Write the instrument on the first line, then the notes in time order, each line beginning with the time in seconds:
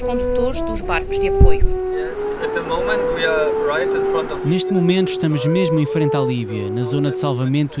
horn
0.00 B3
0.53 E4
0.81 F#4
1.06 G4
1.60 F#4
2.11 G#4
2.39 A4
2.66 B4
3.20 A4
3.72 G4
4.24 F#4
5.31 B4
5.82 A4
6.37 F#4